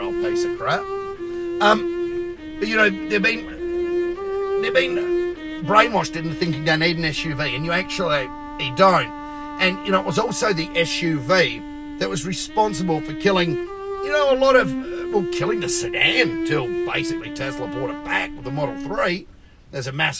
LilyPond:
\new Staff \with { instrumentName = "viola" } { \time 4/4 \tempo 4 = 101 f'4 g'4 f'2 | dis'2 f'4 g'4 | f'4 dis'8 d'8 dis'2 | d'1~ |
d'1~ | d'4 dis'4. f'8 g'4 | c'4 f'2 e'4 | f'8 e'8 d'2 cis'4 | }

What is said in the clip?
old piece of crap. Um, but you know, they've been they've been brainwashed into thinking they need an SUV, and you actually you don't. And you know, it was also the SUV that was responsible for killing, you know, a lot of uh, well, killing the sedan till basically Tesla bought it back with the Model Three. There's a mass